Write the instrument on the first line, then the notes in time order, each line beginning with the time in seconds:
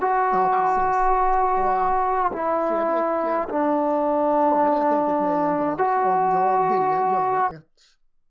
trombone
0.00 F#4
2.32 E4
3.49 D4
5.77 F#4